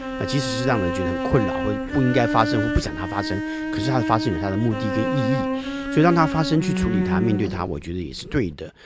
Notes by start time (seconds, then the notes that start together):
0.00 C4
1.89 D4
2.84 D#4
4.71 C4
5.63 C#4
6.58 F#3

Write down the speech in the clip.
那即使是让人觉得很困扰，或不应该发生，或不想它发生，可是它的发生有它的目的跟意义，所以让它发生，去处理它，面对它，我觉得也是对的。